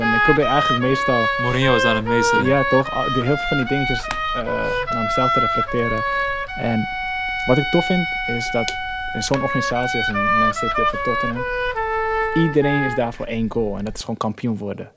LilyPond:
\new Staff \with { instrumentName = "oboe" } { \time 4/4 \tempo 4 = 148 gis'4 dis''4 cis''2 | c''4 ais'4 cis''4 dis''4 | f''4 fis''4 dis''4 b'4 | e''2 cis''2 |
fis''1~ | fis''2. cis''4 | fis''4 d''4 e''8 d''8 cis''4 | b'4 a'2 gis'4 | }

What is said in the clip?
En ik probeer eigenlijk meestal Mourinho is daar het meester in. Ja, toch? Al- Die, heel veel van die dingetjes eh, naar mezelf te reflecteren. En wat ik tof vind, is dat in zo'n organisatie als een Man City of een Tottenham, iedereen is daar voor één goal. En dat is gewoon kampioen worden.